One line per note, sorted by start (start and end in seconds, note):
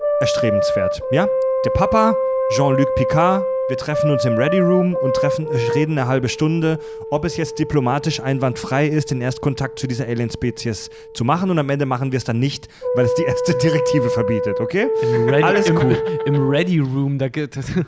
0.00 0.98 D5
1.00 3.90 C5
3.90 4.89 D5
4.90 5.40 C5
5.41 5.87 A#4
5.87 12.76 A4
12.81 14.78 B4
14.78 16.74 A4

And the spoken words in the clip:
erstrebenswert, ja? Der Papa, Jean-Luc Picard, wir treffen uns im Ready Room und treffen, reden eine halbe Stunde, ob es jetzt diplomatisch einwandfrei ist, den Erstkontakt zu dieser Alien-Spezies zu machen und am Ende machen wir es dann nicht, weil es die erste Direktive verbietet, okay? Im Ready, Alles im, cool. Im Ready Room, da gibt es.